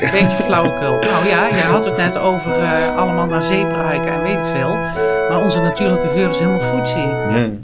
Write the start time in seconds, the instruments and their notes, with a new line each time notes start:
0.00 tuba C#4, trombone E4, horn C#5, trumpet G#5
0.43 tuba B3
0.83 tuba A3
1.23 tuba G#3
1.63 tuba A3, trumpet F#5
2.04 tuba F#3
2.44 tuba B3, trombone D#4, horn B4
3.28 tuba E3, trombone E4, trumpet G#5
4.92 tuba A3, horn C#5, trumpet F#5
5.36 trumpet G#5
5.54 trumpet A5
5.76 tuba B3, horn B4, trumpet F#5
6.21 trombone C#4
6.59 tuba B2, trombone D#4
7.01 horn A4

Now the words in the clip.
Een beetje flauwekul. Nou ja, jij had het net over uh, allemaal naar zeep ruiken en weet ik veel. Maar onze natuurlijke geur is helemaal foodsie. Ja.